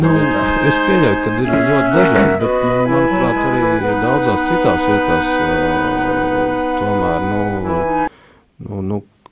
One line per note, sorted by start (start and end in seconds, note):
0.00 1.45 G#3
0.00 1.43 D#4
0.00 1.42 C5
0.00 1.44 G#5
1.42 2.39 C#4
1.42 1.92 C#4
1.42 1.89 G#4
1.42 2.39 E5
1.89 2.39 A#3
1.89 2.37 F#4
2.39 2.87 B3
2.39 2.84 F#4
2.39 8.08 B4
2.39 2.85 D#5
2.84 3.09 E3
2.84 3.79 E4
2.84 3.80 G#5
3.09 3.33 F#3
3.34 3.58 G#3
3.60 3.80 E3
3.80 7.61 B3
3.80 7.63 D#4
3.80 7.61 F#5
7.62 8.08 E3
7.62 7.85 E4
7.62 8.08 G#5
7.85 8.08 D#4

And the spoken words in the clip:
Nu, vietām. es pieļauju, ka ir ļoti dažādi, bet, nu, manuprāt, arī daudzās citās vietās uh, tomēr, nu, nu, nu,